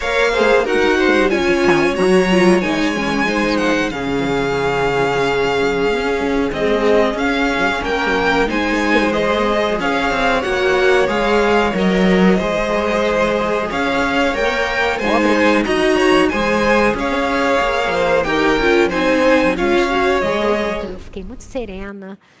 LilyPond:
<<
  \new Staff \with { instrumentName = "violin" } { \time 4/4 \tempo 4 = 92 f''4 fis''4 gis''4 ais''4 | gis''4. fis''8 f''2~ | f''2 dis''4 f''4 | g''4 gis''4 dis''4 f''4 |
fis''4 f''4 dis''2~ | dis''4 f''4 g''4 gis''4 | ais''4 gis''4 f''2 | g''4 gis''4 f''4 dis''4 | }
  \new Staff \with { instrumentName = "violin" } { \time 4/4 cis''8 c''8 ais'8 c''8 cis''2~ | cis''4 c''4 gis'2~ | gis'1 | ais'4 c''2 cis''4~ |
cis''2. c''4~ | c''4 cis''2 c''4 | dis''8 cis''8 c''4 cis''4. c''8 | ais'4 c''4 cis''2 | }
  \new Staff \with { instrumentName = "viola" } { \time 4/4 ais'8 gis'8 fis'4 f'4 fis'8 f'8 | dis'8 cis'8 dis'4 cis'2~ | cis'2 gis4 cis'4~ | cis'4 dis'4 gis'2 |
fis'4 gis'4 ais'4 gis'4~ | gis'2 ais'4 dis'4 | fis'4 gis'2. | g'8 f'8 dis'4 f'8 fis'8 gis'4 | }
  \new Staff \with { instrumentName = "cello" } { \time 4/4 ais4 dis'4 cis'4 fis4 | gis2 cis2~ | cis4 cis'4 c'4 cis'4 | ais4 gis2 cis'8 c'8 |
ais4 gis4 fis4 gis4~ | gis4 cis'4 ais4 gis4 | dis'4 gis4 cis'4 ais4 | dis'8 cis'8 c'4 cis'4 gis4 | }
>>